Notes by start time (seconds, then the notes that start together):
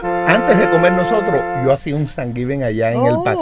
0.00 F3 F4 A4 F5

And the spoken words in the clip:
Antes de comer nosotros, yo hacía un Thanksgiving allá en el parque.